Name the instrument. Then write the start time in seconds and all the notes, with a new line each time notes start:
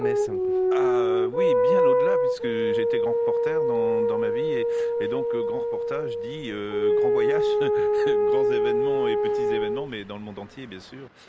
horn
0.00 G#4
0.27 F#4
1.32 B4
2.40 A#4
6.67 G#4